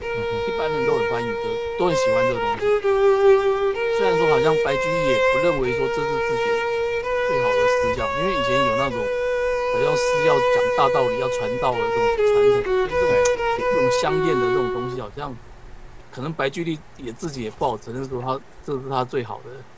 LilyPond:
\new Staff \with { instrumentName = "violin" } { \time 4/4 \tempo 4 = 128 ais'1 | c''4 ais'8 gis'8 g'2 | ais'2 c''2 | ais'2. b'4~ |
b'4 cis''2 b'4~ | b'1~ | b'4 ais'4 gis'4 fis'8 b'8~ | b'8 ais'8 b'4 fis'2 | }